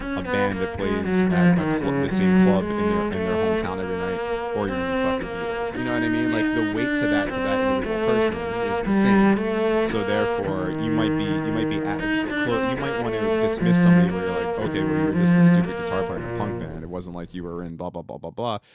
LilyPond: \new Staff \with { instrumentName = "cello" } { \time 4/4 \tempo 4 = 115 cis'8 b8 ais8 gis8 fis8 f8 dis8 cis8 | fis4 gis4 a4 ais4~ | ais4 c'4 ais4 dis'4~ | dis'4 d'4 c'4 a4 |
ais4 g4 a4 ais4 | dis2. dis'8 d'8 | c'8 ais8 a4 f4 ais4 | dis4 f4 ais4 ais,4 | }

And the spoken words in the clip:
a band that plays at a cl- the same club in their in their hometown every night or you're in the fucking Beatles. You know what I mean? Yeah. Like the weight to that to that individual person mm-hmm. is the same. So therefore, you might be you might be at, clo- you might want to dismiss somebody where you're like, okay, well you were just a stupid guitar player in a punk band. It wasn't like you were in blah blah blah blah blah.